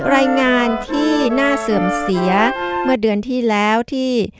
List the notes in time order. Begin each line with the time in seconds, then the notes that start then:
0.00 D4 F4 F5
0.23 A4
0.43 G#3 B3 B4 E5
0.86 A3 E4 A4 C5
1.08 D5
1.28 A4 C#5 E5
1.68 D4 D5 F5
2.11 E4 G4 C5 G5
2.53 F4 A5